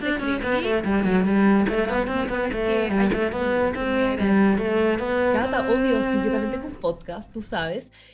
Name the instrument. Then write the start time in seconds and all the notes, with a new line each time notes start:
cello
0.00 D4
0.19 C#4
0.42 B3
0.63 A3
0.84 G3
1.04 F#3
1.24 G3
1.68 A3
1.88 B3
2.07 C4
2.29 B3
2.52 A3
2.89 G3
3.13 A3
3.32 B3
3.75 C4
4.19 G3
4.57 A3
4.98 B3
5.43 C4